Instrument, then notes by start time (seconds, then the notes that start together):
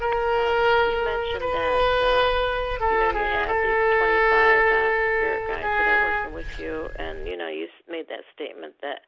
oboe
0.00 A#4
1.40 B4
2.80 A4
3.13 G#4
3.47 A4
5.61 G#4